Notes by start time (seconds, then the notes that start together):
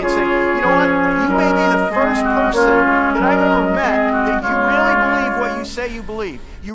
0.00 C#3 F4 G#4 C#5
0.61 F3 C#4
1.27 F#3 A#4 D#5
1.89 G#3 C4 G#4
2.23 F#4
2.51 A#3 C#4 F4 C#5
2.85 G#3
3.13 F#3 A#4
3.21 D#5
3.81 G#3 C4 G#4
4.12 F#4
4.41 C#3 G#3 F4 C#5